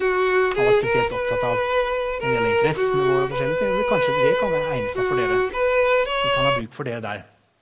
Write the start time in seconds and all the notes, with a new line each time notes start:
0.00 F#4
0.55 G#4
0.82 A#4
1.10 B4
2.19 A#4
2.76 F#4
3.30 B4
4.94 F#4
5.53 B4
6.05 C#5